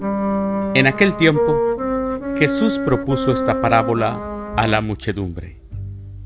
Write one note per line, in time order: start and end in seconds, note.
0.00 0.87 G3
0.87 1.31 G#3
1.33 1.76 A#3
1.76 2.19 C4
2.19 3.06 C#4
3.08 3.94 C4
3.94 4.79 G#3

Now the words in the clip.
En aquel tiempo, Jesús propuso esta parábola a la muchedumbre.